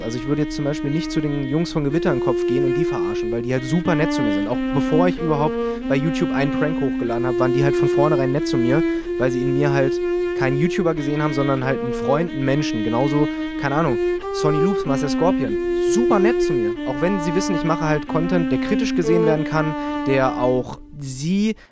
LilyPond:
\new Staff \with { instrumentName = "viola" } { \time 4/4 \tempo 4 = 93 dis'2. f'4~ | f'4. dis'8 d'4 c'4 | ais4 c'2 f'4~ | f'4 e'4 f'2~ |
f'4 dis'4 ais4 dis'4~ | dis'4. f'8 g'4 c'4 | f'2 d'2 | c'4. a8 d'2 | }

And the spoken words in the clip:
Also ich würde jetzt zum Beispiel nicht zu den Jungs von Gewitter in den Kopf gehen und die verarschen, weil die halt super nett zu mir sind. Auch bevor ich überhaupt bei YouTube einen Prank hochgeladen habe, waren die halt von vornherein nett zu mir, weil sie in mir halt keinen YouTuber gesehen haben, sondern halt einen Freund, einen Menschen. Genauso, keine Ahnung, Sonny Loops, Marcel Scorpion, super nett zu mir. Auch wenn sie wissen, ich mache halt Content, der kritisch gesehen werden kann, der auch sie